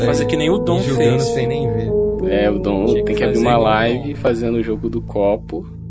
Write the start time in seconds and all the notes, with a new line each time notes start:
0.00 B3
0.95 A#3
1.86 G#3
2.19 F#3
2.82 G#3
3.46 C#3